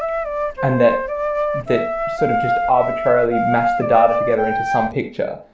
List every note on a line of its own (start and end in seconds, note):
0.00 0.25 E5
0.25 0.52 D5
0.57 1.07 C5
1.07 1.62 D5
1.66 2.17 E5
2.17 2.71 F5
2.72 3.27 E5
3.30 3.80 F5
3.80 4.35 D5
4.36 4.91 G5